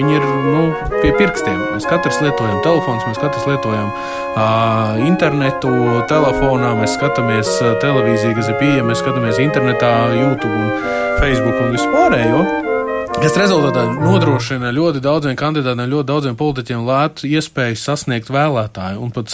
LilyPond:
<<
  \new Staff \with { instrumentName = "trumpet" } { \time 4/4 \tempo 4 = 133 cis''2 dis''8 f''8 fis''4 | gis''4 ais''2 gis''4~ | gis''1~ | gis''8 fis''2 f''4.~ |
f''8 dis''2 f''4 cis''8~ | cis''8 dis''2 f''8 g''4 | f''4 dis''4 f''4 g''4 | f''8 dis''8 d''4 c''4 ais'4 | }
  \new Staff \with { instrumentName = "horn" } { \time 4/4 gis'4 ais'4 b'4 ais'8 c''8 | cis''1~ | cis''1 | c''8 ais'4 gis'2 cis''8~ |
cis''4. c''4 cis''4.~ | cis''4 c''8 cis''8 c''4 ais'8 c''8 | d''4 c''4 ais'2 | c''4 ais'4. a'8 f'4 | }
  \new Staff \with { instrumentName = "trombone" } { \time 4/4 f'4. fis'8 gis'4 fis'4 | f'4 fis'2 f'4~ | f'2. fis'8 gis'8 | f'8 fis'8 f'8 dis'4 cis'8 dis'8 f'8~ |
f'8 ais'4 gis'2~ gis'8~ | gis'8 ais'8 gis'2 g'4~ | g'2 f'4 dis'8 d'8 | c'4 f'4 dis'4 d'4 | }
  \new Staff \with { instrumentName = "tuba" } { \time 4/4 cis'8 c'8 ais4 gis4 dis'4 | cis'8 b8 ais8 gis8 fis4 cis'4~ | cis'2. dis'8 f'8 | cis'8 dis'8 cis'8 c'4 cis'8 c'8 ais8 |
gis8 fis4 gis4 cis8 dis8 f8~ | f8 g8 gis8 ais8 c'8 d'8 dis'4 | b4 c'4 d'4 dis'4 | a4 ais4 f4 ais,4 | }
>>